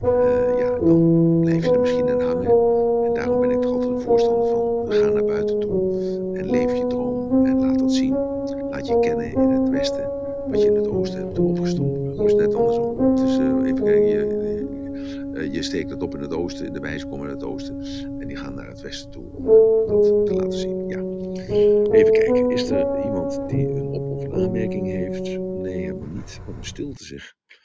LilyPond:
\new Staff \with { instrumentName = "tuba" } { \time 4/4 \tempo 4 = 74 b4 e4 b4 ais4 | b4 ais4 gis4 fis4 | b4 c'4 cis'4 ais8 c'8 | cis'4 gis8 fis8 f8 cis8 gis8 ais8 |
c'4 gis4 cis'2~ | cis'1 | a8 gis8 fis4. gis8 a8 b8 | cis'4 cis4 fis2 | }